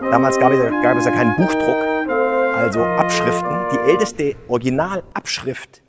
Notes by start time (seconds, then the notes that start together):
0.00 C4 G4 D#5
0.66 D4 F4 G#5
1.37 D#4 A#4 G5
2.05 A3 C4 C5 F5
2.72 F3 F4 A#4 D#5
3.10 A4
3.41 A#3 A#4 D5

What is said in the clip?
damals gab es, gab es ja keinen Buchdruck, also Abschriften, die älteste Originalabschrift,